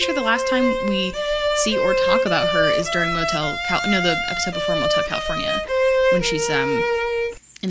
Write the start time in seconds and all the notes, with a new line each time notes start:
0.00 C5
1.13 D5
1.70 C5
2.26 D5
2.85 E5
3.40 F5
4.52 D5
5.09 D#5
5.68 C5
6.19 A#4